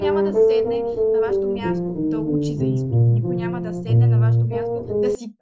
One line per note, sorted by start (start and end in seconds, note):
0.00 0.32 G3
0.33 0.65 A3
0.65 0.95 A#3
0.95 1.27 A3
1.27 1.60 G3
1.64 1.94 F3
1.94 2.25 D#3
2.25 2.57 D3
2.58 2.90 C3
2.90 3.22 A#2
3.22 3.87 F3
3.87 4.50 A#2
4.50 4.83 A#3
4.88 5.15 G#3